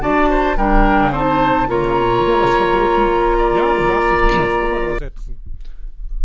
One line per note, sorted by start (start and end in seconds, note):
0.00 0.57 D4
0.00 0.56 F#4
0.00 0.29 D5
0.00 0.56 A5
0.29 0.56 C5
0.56 1.10 G3
0.56 1.13 D4
0.56 1.12 A#4
0.56 1.12 G5
1.10 1.66 C4
1.10 1.67 D#4
1.10 1.67 C5
1.10 1.69 A5
1.67 4.98 A#3
1.67 4.98 F4
1.67 3.36 C#5
1.67 4.98 A#5
3.38 4.98 D5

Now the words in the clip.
Ne? Ähm, Wie haben wir wieder was und, verboten? Ja, du darfst dich nicht aufs Oberrohr setzen.